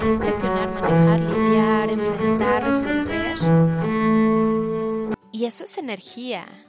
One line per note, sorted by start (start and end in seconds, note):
0.00 0.21 A3
0.22 0.41 G#3
0.41 0.84 F#3
0.87 1.31 E3
1.33 1.96 A3
1.96 2.18 G#3
2.19 2.41 A3
2.41 2.61 B3
2.61 2.83 C#4
2.84 3.06 D4
3.09 3.41 E4
3.41 3.82 E3
3.82 5.13 A3